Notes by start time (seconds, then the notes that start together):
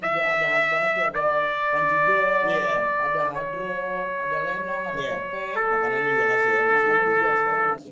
0.02 E5
1.14 D5
3.33 C#5
5.55 A4